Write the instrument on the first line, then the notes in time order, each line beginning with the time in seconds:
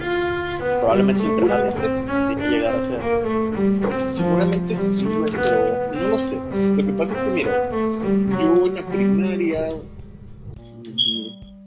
double bass
0.00 F4
0.59 B3
0.91 G3
1.19 A3
1.46 B3
1.78 C4
2.07 C#4
2.40 D4
2.65 C4
3.01 A#3
3.24 A3
3.55 G3
3.89 C4
4.17 F3
4.76 G3
5.04 A3
5.36 B3
5.94 C4
6.50 G3
7.14 C4
7.45 B3
7.71 A3
8.03 G3
8.31 F#3
8.91 G3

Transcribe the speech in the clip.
Probablemente entre más seguramente, podría llegar a ser. seguramente sí, güey, pero no lo sé. Lo que pasa es que, mira, güey, yo en la primaria.